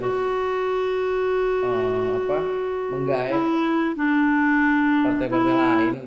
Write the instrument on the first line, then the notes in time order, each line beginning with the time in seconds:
clarinet
0.00 F#4
3.29 E4
3.95 D4
5.28 E4